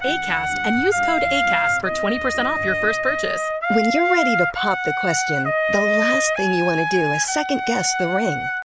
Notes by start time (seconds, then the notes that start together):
0.00 F#5
0.91 F5
1.83 D#5
3.61 F5
4.55 F#5
5.44 D#5
6.35 G#5
7.27 F#5